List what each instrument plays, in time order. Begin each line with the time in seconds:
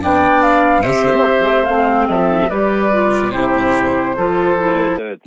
0.00 bassoon B3, clarinet D4, oboe D5, flute G5
0.42 flute F5
0.82 bassoon C4, clarinet G4, oboe C5, flute E5
1.65 bassoon A3, clarinet C4, flute F5
2.08 bassoon F3, oboe A4, flute E5
2.49 bassoon G3, clarinet G4, oboe B4, flute D5
2.92 clarinet F4
3.30 bassoon C3, clarinet E4, oboe G4, flute C5
4.16 bassoon F3, clarinet F4, oboe A4
4.58 clarinet E4